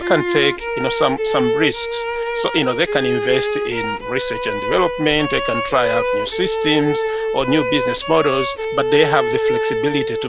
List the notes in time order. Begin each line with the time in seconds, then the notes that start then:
0.01 F4
0.59 A#4
1.17 A4
1.72 A#4
2.85 G#4
3.71 A#4
3.99 B4
5.17 C#5
5.70 B4
6.30 A4
7.41 B4
8.00 C#5
8.56 A4